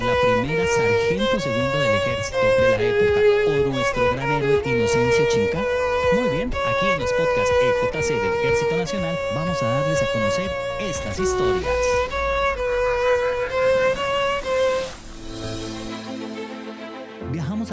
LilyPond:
\new Staff \with { instrumentName = "violin" } { \time 4/4 \tempo 4 = 129 b'4 ais'4. c''8 cis''4~ | cis''4 c''4 gis'2 | cis''8 b'8 ais'8 gis'8 ais'2 | b'2 cis''4 b'4~ |
b'4 ais'2 cis''4~ | cis''1 | fis'4 b'4 cis''4 b'4~ | b'4 c''4 cis''4 c''4 | }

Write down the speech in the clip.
la primera sargento segundo del ejército de la época? ¿O nuestro gran héroe Inocencio Chinca? Muy bien, aquí en los podcasts EJC del Ejército Nacional vamos a darles a conocer estas historias. Viajamos